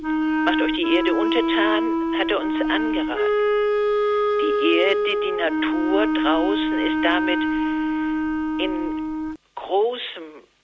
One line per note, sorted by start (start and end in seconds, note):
0.00 0.78 D#4
0.79 2.35 E4
2.35 3.12 D#4
3.12 5.44 G#4
5.44 9.34 D#4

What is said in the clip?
Macht euch die Erde untertan, hat er uns angeraten. Die Erde, die Natur draußen ist damit in großem